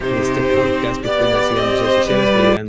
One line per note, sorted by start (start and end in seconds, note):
0.00 0.51 C3
0.00 1.04 D#4
0.00 1.02 G4
0.00 1.02 C5
0.52 1.03 C4
1.02 1.56 B3
1.02 2.33 G4
1.02 1.54 D5
1.02 1.82 D5
1.56 2.08 C4
1.56 2.07 D#5
1.82 2.04 C5
2.04 2.57 G3
2.04 2.56 B4
2.04 2.57 D5
2.34 2.57 F4